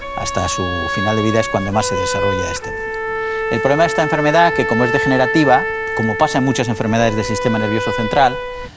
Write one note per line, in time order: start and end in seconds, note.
0.00 1.72 C#5
1.72 2.59 B4
2.61 6.96 A4
6.96 8.68 B4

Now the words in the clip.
hasta su final de vida es cuando más se desarrolla este problema. El problema de esta enfermedad, que como es degenerativa, como pasa en muchas enfermedades del sistema nervioso central,